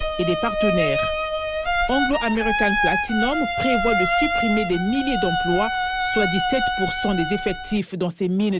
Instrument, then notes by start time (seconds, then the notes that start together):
violin
0.00 D#5
1.65 F5
1.88 F#5
2.12 A#5
2.38 G#5
3.08 F#5
3.31 F5
4.72 F#5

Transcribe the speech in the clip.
et des partenaires. Anglo-American Platinum prévoit de supprimer des milliers d'emplois, soit 17% des effectifs dans ses mines